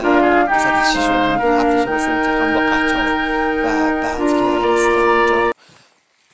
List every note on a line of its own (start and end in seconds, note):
0.00 0.49 D4
0.00 0.46 F4
0.00 0.21 A#4
0.00 0.48 F5
0.21 0.44 G#4
0.46 1.39 D#4
0.46 0.94 D#4
0.46 0.92 G4
0.46 0.94 G5
0.93 1.40 G#3
0.93 1.38 C5
0.93 1.86 F5
1.38 1.86 A#3
1.38 1.87 D4
1.38 4.61 A#4
1.86 3.71 D#3
1.86 4.16 D#4
1.86 4.16 G5
3.71 4.17 D#4
4.16 4.62 D4
4.16 5.52 F4
4.16 5.52 A#5
4.62 5.52 A#3
4.62 5.52 D5